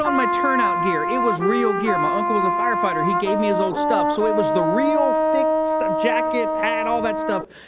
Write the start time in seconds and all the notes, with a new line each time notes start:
0.04 F4
1.40 G4
1.85 F4
3.24 D#4
3.74 D4
4.19 D#4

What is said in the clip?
on my turnout gear. It was real gear. My uncle was a firefighter. He gave me his old stuff. So it was the real thick jacket, hat, all that stuff.